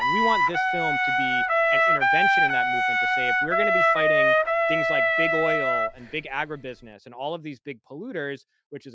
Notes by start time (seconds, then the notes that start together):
0.00 B5
0.53 F#5
1.48 E5
2.00 G5
2.49 F#5
3.50 E5
3.95 D#5
4.46 E5